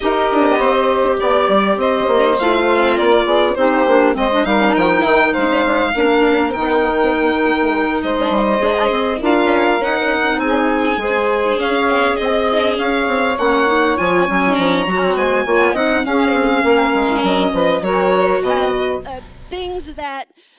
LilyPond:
<<
  \new Staff \with { instrumentName = "violin" } { \time 4/4 \tempo 4 = 101 dis''2 d''4 dis''4 | f''4 d''4 c''4 dis''8 f''8 | g''4 f''2 g''4~ | g''4. dis''2 f''8~ |
f''8 fis''4 gis''2 f''8~ | f''8 dis''4 f''4 fis''4 gis''8~ | gis''8 ais''4 gis''4 fis''8 f''4~ | f''4 dis''4 cis''4 dis''4 | }
  \new Staff \with { instrumentName = "saxophone" } { \time 4/4 ais'4 c''4 d''4 c''4~ | c''4 ais'8 gis'8 g'4 c''8 ais'8~ | ais'4 c''4 ais'2~ | ais'4. c''2 ais'8~ |
ais'4. gis'4 c''4 cis''8~ | cis''8 dis''4 cis''2~ cis''8~ | cis''4. c''8 cis''8 dis''8 gis'4 | ais'4. b'8 ais'4 b'4 | }
  \new Staff \with { instrumentName = "clarinet" } { \time 4/4 g'1 | f'2 dis'8 d'8 c'16 d'16 dis'8~ | dis'2 d'4 dis'4~ | dis'2~ dis'8 gis'4 f'8~ |
f'8 dis'2 gis'4.~ | gis'2~ gis'8 cis'8 dis'8 f'8 | cis'4 fis'4 f'8 dis'8 cis'4~ | cis'2 fis'2 | }
  \new Staff \with { instrumentName = "bassoon" } { \time 4/4 dis'8 d'8 c'4 b8 g8 c'8 ais8 | a4 ais8 b8 c'8 ais8 gis8 g8 | f8 dis8 gis4 ais4 dis4~ | dis4. gis8 g8 gis8 c'8 d'8~ |
d'8 dis'4 c'4 gis4 cis'8~ | cis'8 c'4 cis'8 c'8 ais4 f8 | fis8 f8 fis8 gis8 ais8 c'8 cis'8 c'8 | ais8 gis8 fis8 f8 fis4 b,4 | }
>>